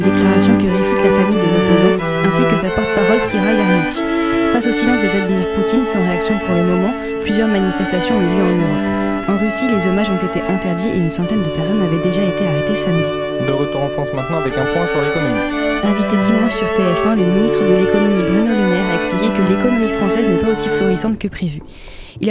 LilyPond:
<<
  \new Staff \with { instrumentName = "violin" } { \time 4/4 \tempo 4 = 91 g'4 b'4 d''4 e''4 | fis''4 g''4 e''4 fis''4 | e''2. fis''4~ | fis''4 e''2.~ |
e''4 d''2.~ | d''4. e''8 fis''4~ fis''16 g''16 fis''8 | e''2 d''2 | fis''4 e''2 fis''4 | }
  \new Staff \with { instrumentName = "violin" } { \time 4/4 d'4 g'4 a'4 b'4 | c''4 b'4 a'2~ | a'1 | b'2 a'2~ |
a'1~ | a'2 d''2~ | d''4 cis''4 a'2 | b'2 a'2 | }
  \new Staff \with { instrumentName = "viola" } { \time 4/4 b4 d'4. e'16 fis'16 g'4 | a'4 d'4 e'4 d'4 | cis'2. d'4~ | d'2 cis'2~ |
cis'4 fis'2.~ | fis'4. g'8 a'4 d'4 | b'4 a'8 g'8 fis'4. e'8 | d'2 cis'4 a4 | }
  \new Staff \with { instrumentName = "cello" } { \time 4/4 g,4 g4 fis4 e4 | a4 b4 cis'4 d'4 | a2. d'8 cis'8 | b8 a8 g4 a2~ |
a4 d2.~ | d2 d'8 cis'8 b8 a8 | g4 a4 d4 d'8 cis'8 | b8 a8 g4 a4 d4 | }
>>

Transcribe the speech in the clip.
déclaration que réfute la famille de l'opposant, ainsi que sa porte-parole Kira Yarmich. Face au silence de Vladimir Poutine, sans réaction pour le moment, plusieurs manifestations ont eu lieu en Europe. En Russie, les hommages ont été interdits et une centaine de personnes avaient déjà été arrêtées samedi. De retour en France maintenant avec un point sur l'économie. Invité dimanche sur TF1, le ministre de l'économie Bruno Le Maire a expliqué que l'économie française n'est pas aussi florissante que prévu. Il